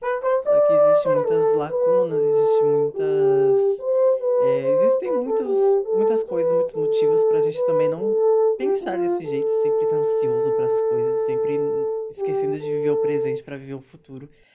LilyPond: \new Staff \with { instrumentName = "horn" } { \time 4/4 \tempo 4 = 143 b'8 c''8 d''4. c''16 b'16 a'4 | b'4 a'2 g'4~ | g'4 c''4 b'4 c''4 | b'8 a'8 g'4 a'4 b'4 |
a'2 b'4 a'4~ | a'8 g'8 f'4 a'2~ | a'1~ | a'4 g'4 a'2 | }